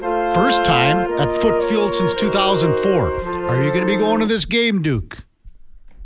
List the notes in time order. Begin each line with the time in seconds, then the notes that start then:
0.00 A3 F4 C5 F5
1.06 A#3 A#4 D#5
1.60 C#5
2.14 D#3 F#4 C5
3.21 F3 F4 A4
3.73 D#4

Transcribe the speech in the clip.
first time at Foote Field since 2004. Are you going to be going to this game, Duke?